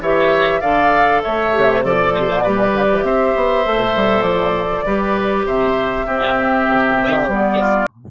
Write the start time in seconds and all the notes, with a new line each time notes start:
0.00 E3 G4 C#5 E5
0.60 D3 A4 D5 F5
1.22 A3 C#5 E5
1.52 G4
1.81 F3 A4 D5
2.13 C5
2.43 G3 G4 B4
3.03 C4 C5 E5
3.35 B3
3.65 A3 A4
3.95 G3
4.22 F3 D5
4.85 G3 G4 B4
5.45 C3 C5 E5
6.06 C4 G4
6.67 C3
7.27 G3 B3 D5
7.59 F4